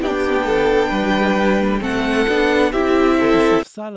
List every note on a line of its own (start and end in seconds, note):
0.00 0.90 B3
0.00 1.80 D4
0.00 0.46 G4
0.00 1.83 G5
0.46 0.88 A4
0.88 1.80 G3
0.88 1.79 B4
1.80 2.26 A3
1.80 2.26 C4
1.80 2.71 A4
1.80 2.72 F#5
2.28 2.72 B3
2.28 2.73 D4
2.71 3.63 C4
2.71 3.63 E4
2.71 3.17 G4
2.71 3.63 E5
3.19 3.63 A4